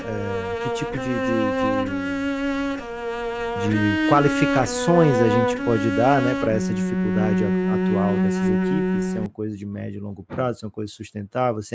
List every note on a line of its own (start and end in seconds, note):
0.00 0.92 A#3
0.96 1.87 C4
1.87 2.78 C#4
2.78 3.70 A#3
3.72 4.16 D#4
4.16 4.62 C#4
4.65 5.56 B3
5.56 6.49 C#4
6.50 9.26 F#3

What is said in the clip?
É, que tipo de, de, de, de, qualificações a gente pode dar né, para essa dificuldade atual dessas equipes? Se é uma coisa de médio e longo prazo, se é uma coisa sustentável, se